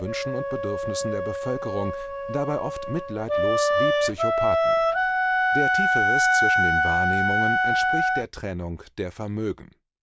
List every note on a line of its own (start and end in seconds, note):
0.00 3.28 C#5
3.28 4.10 D5
4.17 4.93 E5
4.93 8.22 F#5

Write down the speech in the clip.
Wünschen und Bedürfnissen der Bevölkerung, dabei oft mitleidlos wie Psychopathen. Der tiefe Riss zwischen den Wahrnehmungen entspricht der Trennung der Vermögen